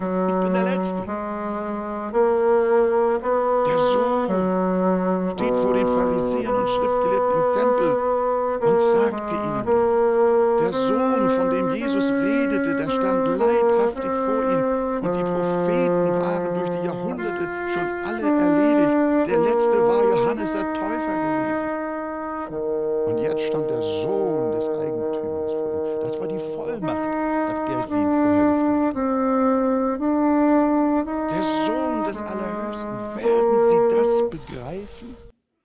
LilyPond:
\new Staff \with { instrumentName = "bassoon" } { \time 4/4 \tempo 4 = 56 fis4 gis4 ais4 b4 | fis4 b,4 b2 | ais8 gis8 ais4 c'4 cis'4 | c'8 ais8 c'4 f2 |
f'4 d'4 ais4 dis'4~ | dis'4 dis2.~ | dis4 dis'4 d'4 c'4 | d'4 dis'4 gis4 ais4 | }